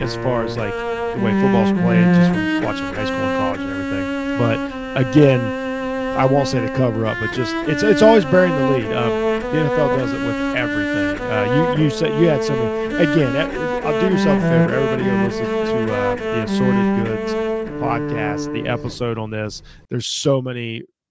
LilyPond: \new Staff \with { instrumentName = "cello" } { \time 4/4 \tempo 4 = 102 ais,4 ais4 g4 f4 | dis'8 cis'8 c'4 cis'2 | c'1 | f'8 e'8 d'4 c'4 a4 |
b4 cis'4 d'4 b4 | a2 d'8 cis'8 b8 a8 | g8 e8 a8 g8 a4 b8 a8 | g4 a4 d2 | }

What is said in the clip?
as far as like the way football's played, just from watching high school and college and everything. But again, I won't say the cover up, but just it's it's always bearing the lead. Um, the NFL right. does it with everything. Uh, you you oh, yeah. said you had so many. Again, I'll do yourself a favor. Everybody go listen to uh, the Assorted Goods podcast, the episode on this. There's so many.